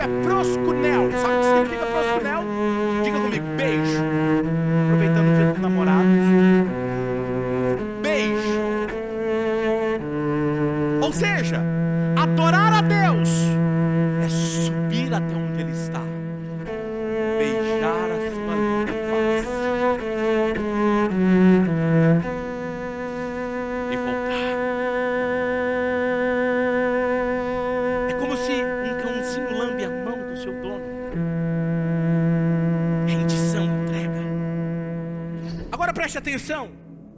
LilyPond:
\new Staff \with { instrumentName = "cello" } { \time 4/4 \tempo 4 = 54 b,4 b8 ais8 gis4 dis4 | e4 fis4 b,4 gis4 | a4 d4 e2~ | e2. a4~ |
a8 gis8 a8 b8 a8 gis8 fis8 e8 | b1~ | b1 | e1 | }